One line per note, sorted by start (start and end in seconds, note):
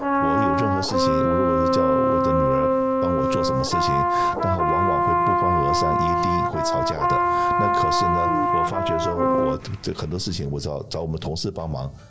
0.00 0.87 C#4
0.90 3.70 C4
3.70 4.36 F4
4.38 4.58 E4
4.58 6.52 F4
6.52 6.96 E4
7.00 8.72 F4
8.72 9.15 E4
9.15 9.58 C4